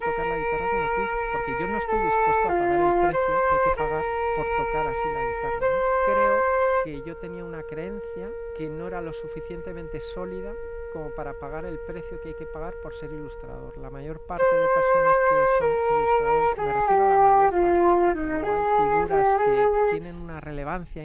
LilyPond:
\new Staff \with { instrumentName = "flute" } { \time 4/4 \tempo 4 = 96 ais'2. a'4 | f'4 c''4 ais'2~ | ais'4 c''2 ais'4~ | ais'1~ |
ais'1~ | ais'2. c''4~ | c''4 ais'4. gis'8 g'4 | f'4 dis'8 gis'4 g'8 gis'4 | }